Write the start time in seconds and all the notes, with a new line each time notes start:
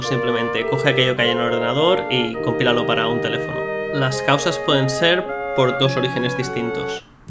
0.00 A#3 F4 A#4 D5
0.57 A3 G4 E5
0.90 G3
1.16 A3 F4 C5 F5
1.48 D#4
1.76 A#3 D4 A#4
2.03 G#4
2.31 D#3 A#3 G4 D#5
3.50 G3 D#4 A#4
4.08 G#3 G#4 C5
4.36 A#3 C#5
4.66 C4 D#5
4.96 G#3
5.23 C#4 C#5 F5
5.80 F3 C#4 G#5
6.13 B4
6.41 F#3 A4 F#5